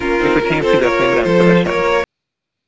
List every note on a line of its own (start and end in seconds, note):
0.00 0.19 A#3
0.00 0.20 C#4
0.00 0.41 F4
0.00 0.62 A#4
0.19 0.40 C4
0.19 0.40 D#4
0.40 0.62 C#4
0.40 2.04 F4
0.40 0.60 A#4
0.60 0.82 C4
0.60 0.80 A4
0.60 0.82 C5
0.80 1.24 A#3
0.80 1.22 A#4
0.80 1.23 C#5
1.23 1.66 F3
1.23 1.65 A4
1.23 1.64 C5
1.65 2.04 A#3
1.65 2.04 A#4
1.65 2.04 C#5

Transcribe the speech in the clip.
mint hogyha én fizetném rendszeresen.